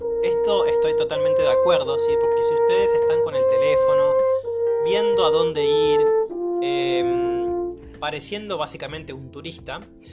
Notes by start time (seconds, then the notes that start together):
0.00 A#4
1.12 C5
1.85 A#4
3.31 C5
4.43 A#4
5.54 A4
6.29 F4